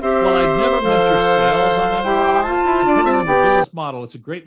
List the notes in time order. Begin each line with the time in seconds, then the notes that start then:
0.00 C4 G4 C5 E5
0.81 F3 A4 F5
2.03 E4 G4 G5
2.42 F4 A5
2.65 E4
2.85 D4 D5
3.04 C4 E5
3.12 D5
3.25 B3 G4 G5